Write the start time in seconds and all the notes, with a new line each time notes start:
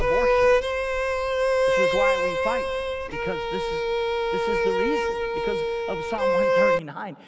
0.00 B4
0.61 C5
3.11 A#4
6.18 C5